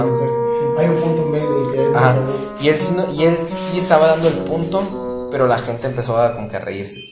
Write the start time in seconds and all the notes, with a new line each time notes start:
0.00 A#3
1.39 B3
1.75 A#3
2.09 G#3
2.78 F#3
3.15 E3
3.49 F#3
4.20 F#2
4.88 B2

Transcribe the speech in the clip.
el mensaje. Hay un punto medio en el que Ajá. cabrón. Y él, sí no- y él sí estaba dando el punto, pero la gente empezó a como que a reírse.